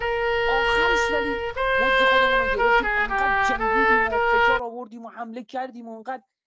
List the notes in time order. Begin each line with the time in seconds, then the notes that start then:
0.00 A#4
1.55 C5
2.57 A#4
2.83 G#4
3.08 G4
3.58 A4
4.11 A#4